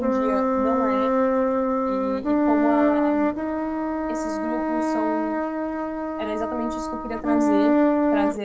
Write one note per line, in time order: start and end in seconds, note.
0.00 2.22 C4
2.23 3.34 D4
3.34 7.23 D#4
7.23 8.34 D4